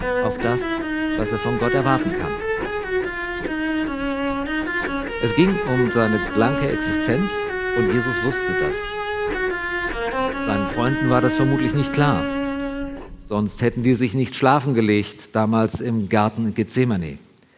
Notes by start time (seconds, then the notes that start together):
0.00 B3
0.41 F#4
0.61 E4
0.81 D#4
1.22 G#4
1.61 F#4
1.81 D#4
2.02 E4
2.10 F#4
2.20 G#4
2.40 A4
2.65 G#4
2.83 F#4
3.04 F4
3.47 D#4
3.87 C#4
4.46 D#4
4.65 F4
4.86 C#4
5.07 A#4
5.50 G#4
5.66 F#4
5.87 F4
6.28 C#4
6.71 D#4
7.11 G#4
7.49 F#4
7.92 F4
8.30 F#4
8.70 G#4
9.33 F#4
9.50 F4
9.91 A#3
10.11 C4
10.32 C#4
10.73 D#4
11.74 C#4